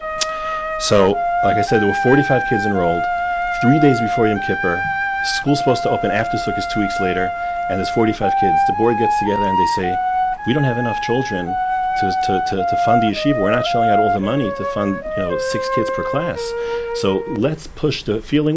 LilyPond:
\new Staff \with { instrumentName = "flute" } { \time 4/4 \tempo 4 = 110 dis''2 f''4 g''4~ | g''4 f''2. | g''2 f''2~ | f''2. g''4 |
gis''4 ais''4 fis''4 gis''4~ | gis''4 fis''2 f''4 | dis''4 f''4 cis''4. dis''8 | c''2 ais'2 | }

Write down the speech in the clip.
So, like I said, there were 45 kids enrolled. Three days before Yom Kippur, school's supposed to open after Sukkot two weeks later, and there's 45 kids. The board gets together and they say, "We don't have enough children to, to, to, to fund the yeshiva. We're not shelling out all the money to fund you know six kids per class. So let's push." The feeling